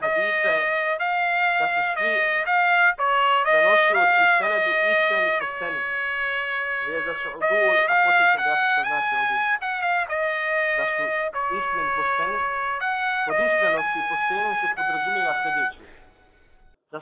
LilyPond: \new Staff \with { instrumentName = "trumpet" } { \time 4/4 \tempo 4 = 122 dis''2 f''2 | dis''4 f''4 cis''4 dis''4 | f''4 dis''2 cis''4~ | cis''2. dis''4 |
f''4 fis''4 gis''4. fis''8 | f''8 dis''2~ dis''8 cis''4~ | cis''2 fis''4 dis''4 | gis''2 fis''2 | }